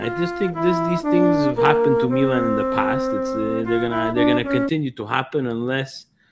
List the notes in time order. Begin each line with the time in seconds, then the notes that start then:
0.00 F4
0.54 E4
1.02 D4
1.55 A#3
2.09 C4
3.64 F4
3.89 E4
4.14 D4
4.43 C#4